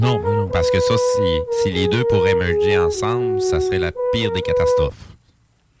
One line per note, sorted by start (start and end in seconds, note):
0.01 0.23 G#4
0.23 0.48 A#4
0.50 1.47 B4
1.47 1.71 A#4
1.73 1.96 G#4
1.96 2.44 A#4
2.44 2.93 G#4
2.93 3.91 F#4
3.95 4.19 B4
4.19 4.42 A#4
4.42 4.90 B4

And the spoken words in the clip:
Non, mais non. Parce que ça, si, si les deux pourraient merger ensemble, ça serait la pire des catastrophes.